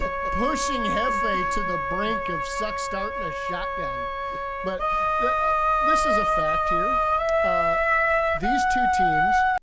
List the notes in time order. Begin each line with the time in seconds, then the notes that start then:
0.00 C#5
4.78 D#5
7.18 E5
8.42 F#5